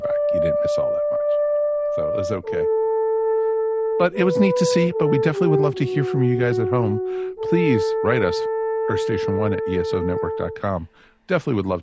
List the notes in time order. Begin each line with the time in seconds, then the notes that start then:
0.00 D5
2.44 A4
4.13 B4
4.91 A4
5.32 G4
5.72 F#4
7.36 A4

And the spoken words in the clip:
back. You didn't miss all that much." So it was okay but it was neat to see. But we definitely would love to hear from you guys at home. Please write us, earthstation1 at esonetwork.com. Definitely would love